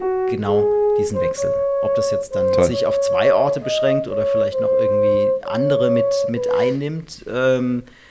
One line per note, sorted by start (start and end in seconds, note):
0.00 0.43 F#4
0.44 1.12 G#4
1.13 1.35 C5
1.35 2.25 C#5
2.30 2.70 C5
2.70 3.60 C#5
3.61 4.06 D#5
4.08 4.51 C#5
4.51 5.42 C5
5.43 6.33 C#5
6.33 6.75 B4